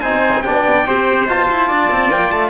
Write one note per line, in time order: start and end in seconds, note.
0.00 0.43 C4
0.00 0.44 D#4
0.00 0.43 C5
0.00 0.42 G#5
0.42 0.86 B3
0.42 0.86 D4
0.42 0.86 D5
0.42 1.25 G5
0.86 1.28 C4
0.86 1.28 G4
0.86 1.67 C5
1.28 2.49 F4
1.28 1.49 F4
1.28 2.11 A5
1.50 1.70 E4
1.67 1.91 D4
1.67 2.49 D5
1.91 2.10 C4
2.10 2.30 A#3
2.10 2.31 G5
2.31 2.49 A3
2.31 2.49 A5